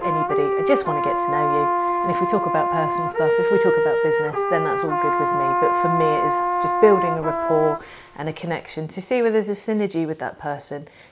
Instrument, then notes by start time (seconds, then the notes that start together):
trombone
0.00 F4
0.29 G4
0.84 F4
3.14 A#4
4.32 G4
4.88 F4
7.23 E4